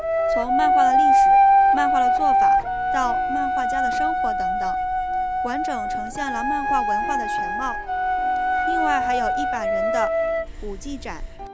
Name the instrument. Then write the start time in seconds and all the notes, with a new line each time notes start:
flute
0.00 E5
0.45 F#5
0.89 G5
1.74 F#5
2.18 G5
2.63 F#5
6.11 G#5
7.85 F#5
9.58 E5